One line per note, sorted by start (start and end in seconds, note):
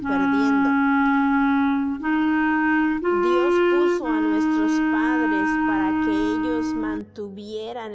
0.00 2.00 C#4
2.00 3.00 D#4
3.00 4.00 F4
4.00 7.00 D#4